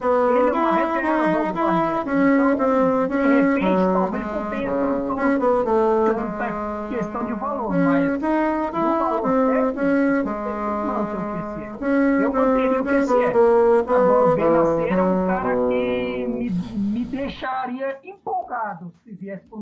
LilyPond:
\new Staff \with { instrumentName = "bassoon" } { \time 4/4 \tempo 4 = 117 b4 e'4 dis'4 e'4 | cis'4 c'4 cis'4 fis4 | gis4 cis4 cis'8 b8 a4 | gis2. cis'4 |
dis'4 e'4 c'4 cis'4 | gis2. cis'4 | c'4 cis'8 b8 ais4 b4 | e4 fis4 b,2 | }